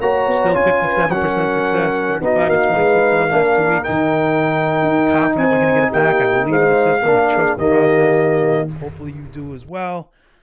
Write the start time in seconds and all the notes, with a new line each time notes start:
0.00 A#3 F#4 C#5 A#5
0.27 B3
0.53 C#4 F4 G#5
0.82 B4
1.09 F#3 C#4 A#4 F#5
2.21 B3 D#4 F#4 D#5
2.46 A#3 F5
2.74 G#3 B4
3.28 A#3 D4 A#4
3.83 D#3 D#4 G5
4.82 D#4
5.36 C4 C5 G#5
5.90 A#3 G4 G5
6.48 G#3 C5 F5
7.00 A#3 A#4
7.06 D4
7.31 G#4
7.57 D#3 A#3 G4 D#5